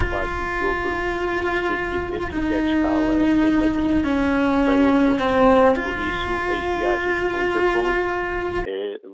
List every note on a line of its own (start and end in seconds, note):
0.00 2.31 F4
2.31 4.04 D#4
4.04 5.19 C#4
5.19 5.75 C4
5.75 8.64 F4